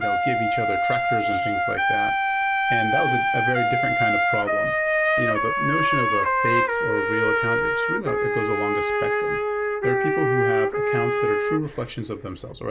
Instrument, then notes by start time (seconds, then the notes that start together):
trumpet
0.00 F5
1.77 G5
3.55 F5
4.46 D#5
5.34 C#5
6.24 C5
6.67 A#4
8.05 G#4
9.82 G4
10.73 G#4